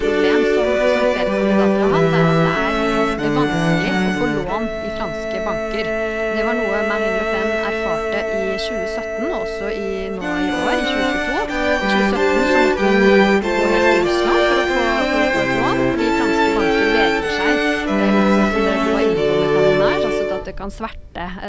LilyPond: <<
  \new Staff \with { instrumentName = "violin" } { \time 4/4 \tempo 4 = 94 d''2. e''4~ | e''4 fis''2 e''4~ | e''1~ | e''1 |
fis''2 g''4 a''4 | g''4 a''4 g''2~ | g''4 a''4 g''4 fis''4 | e''2 d''2 | }
  \new Staff \with { instrumentName = "violin" } { \time 4/4 a'4 b'2. | a'1~ | a'1~ | a'1~ |
a'2 d''8 b'8 c''4 | b'4 c''4 d''4 c''4~ | c''4 a'2. | b'4 a'2. | }
  \new Staff \with { instrumentName = "viola" } { \time 4/4 fis'2 g'2 | cis'4 d'2 cis'4~ | cis'1~ | cis'1 |
d'2~ d'8 g'4 fis'8 | g'4 f'2~ f'8 d'8 | e'2. d'4~ | d'4 cis'4 fis'2 | }
  \new Staff \with { instrumentName = "cello" } { \time 4/4 d'4 b4 g4 e4 | a4 d8 e8 fis8 d8 a4~ | a1~ | a1 |
d'8 b8 c'8 d'8 b8 g8 d'4 | g4 a4 ais4 c'4 | c4 cis'2 d'4 | g4 a4 d2 | }
>>